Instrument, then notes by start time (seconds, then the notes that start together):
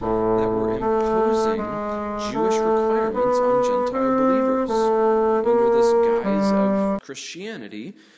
bassoon
0.01 A2
0.80 A3
1.56 G#3
2.33 A3
3.13 B3
3.91 C4
4.67 A3
5.43 A#3
6.22 G3